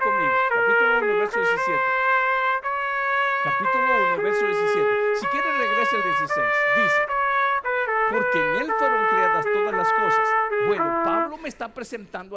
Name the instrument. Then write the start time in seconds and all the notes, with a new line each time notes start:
trumpet
0.00 C5
0.50 A#4
1.01 G#4
1.32 A#4
1.56 C5
2.63 C#5
3.64 C5
4.17 G#4
5.22 C#5
6.28 D5
7.08 C#5
7.64 B4
7.87 A4
8.12 B4
8.68 A4
9.44 G#4
9.72 A4
10.50 G#4
10.78 E4